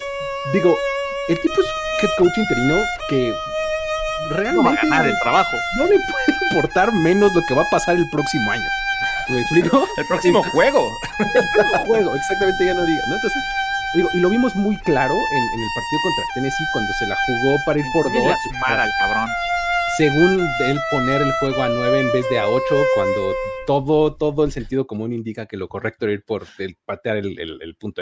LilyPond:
\new Staff \with { instrumentName = "violin" } { \time 4/4 \tempo 4 = 81 cis''2 dis''4 f''4 | dis''2 f''2 | g''4 gis''2 g''4~ | g''8 gis''8 ais''2 gis''4 |
g''1 | a''4 ais''4 g''2 | a''4 g''4 f''4 g''8 f''8 | e''4 d''4 c''2 | }